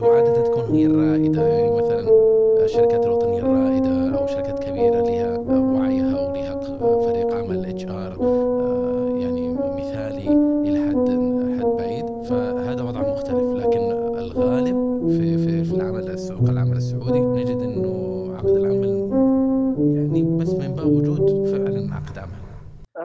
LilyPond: \new Staff \with { instrumentName = "tuba" } { \time 4/4 \tempo 4 = 88 ais4 dis4 ais4 a4 | ais4 c'4 cis'4 ais4 | c'4 cis'4 ais4 fis4 | b2 cis'4 d'4 |
b4 ais4 b4 cis'8 b8 | ais4 b4 e4 fis4 | b,4 b4 fis4 g4 | c'4 d8 e8 fis8 d8 g4 | }